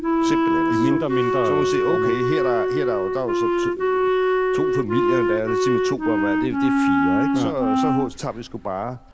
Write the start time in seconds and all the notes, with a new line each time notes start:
0.00 E4
1.05 F#4
3.24 F4
3.76 F#4
4.86 F4
5.43 F#4
5.96 D#4
6.47 C#4
7.55 C4